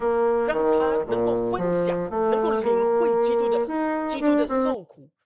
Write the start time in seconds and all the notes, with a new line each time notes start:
0.00 A#3
0.51 D#3
1.06 A#2
1.57 F3
2.10 A3
2.62 A#3
3.67 D#4
4.20 D4
4.49 C4